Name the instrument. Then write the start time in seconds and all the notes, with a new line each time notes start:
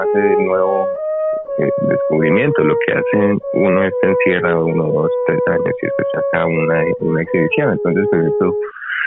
horn
0.00 G#4
0.47 C#5
0.95 D#5
1.45 C#5
2.18 B4
2.41 A#4
2.87 B4
3.40 C#5
3.88 B4
4.35 G#4
4.60 A#4
4.83 B4
5.80 C#5
6.51 B4
7.00 A#4
7.26 B4
7.50 A4
7.72 G#4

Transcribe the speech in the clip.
A ese nuevo eh, descubrimiento. Lo que hacen uno es encierra uno, dos, tres años y después saca una, una exhibición. Entonces pues esto